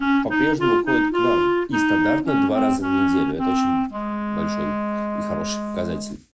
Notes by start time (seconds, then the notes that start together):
0.00 C#4
0.28 D#4
0.58 F4
0.83 D#4
1.11 F4
1.70 D#4
2.23 C#4
2.51 C4
2.79 C#4
3.35 C4
3.90 G#3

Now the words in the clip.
по-прежнему ходят к нам. И стандартно два раза в неделю. Это очень большой и хороший показатель.